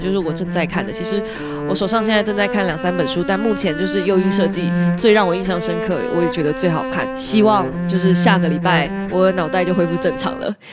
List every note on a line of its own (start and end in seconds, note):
0.00 0.19 D3
0.22 0.45 E3
0.46 0.69 F3
0.70 0.89 G3
0.89 1.34 A3
1.37 1.81 D3
1.81 2.26 A3
2.26 2.72 B3
2.74 3.18 C4
3.18 3.64 C#4
3.64 4.08 D4
4.08 4.53 G3
4.55 4.99 F3
4.99 5.44 A#3
5.47 5.91 A3
5.91 6.35 B3
6.35 7.26 C4
7.27 7.71 C3
7.71 8.62 F3
8.62 8.85 E3
8.86 9.09 G3
9.12 10.46 C4